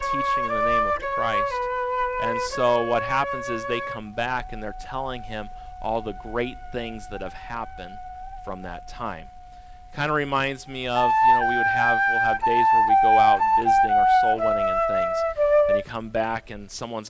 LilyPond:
\new Staff \with { instrumentName = "flute" } { \time 4/4 \tempo 4 = 121 cis''4 d''4 cis''4 b'4~ | b'4 cis''2. | fis''1~ | fis''1~ |
fis''1~ | fis''2 a''4 g''4~ | g''4 a''4 g''4 a''8 g''8 | fis''4 e''2 d''4 | }